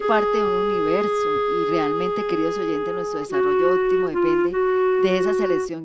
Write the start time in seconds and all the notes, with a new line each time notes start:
0.00 G#4
3.29 F#4
4.11 F4
4.50 F#4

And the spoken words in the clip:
parte de un universo y realmente, queridos oyentes, nuestro desarrollo óptimo depende de esa selección